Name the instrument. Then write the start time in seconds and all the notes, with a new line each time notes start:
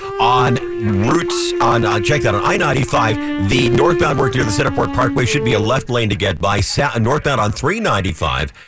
viola
0.00 G4
0.58 F4
2.92 D4
3.50 F4
4.05 G4
4.36 D4
4.65 C#4
5.24 A3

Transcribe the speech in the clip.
On routes, on uh, check that on I-95, the northbound work near the Centreport Parkway should be a left lane to get by. Sa- northbound on 395,